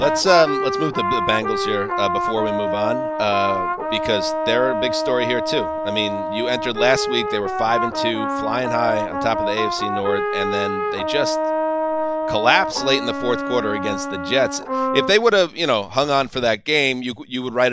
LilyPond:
\new Staff \with { instrumentName = "trombone" } { \time 4/4 \tempo 4 = 127 dis'8 f'8 g'4 f'4 g'4 | f'4 dis'2 f'4 | dis'1~ | dis'2~ dis'16 gis'4. fis'16~ |
fis'16 f'8 dis'8 cis'4 dis'4 cis'8 dis'16~ | dis'16 f'8 fis'8 gis'2 dis'8.~ | dis'2. cis'4~ | cis'2. c'4 | }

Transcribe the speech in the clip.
Let's um let's move to the Bengals here uh, before we move on uh, because they're a big story here too. I mean, you entered last week; they were five and two, flying high on top of the AFC North, and then they just collapsed late in the fourth quarter against the Jets. If they would have, you know, hung on for that game, you you would write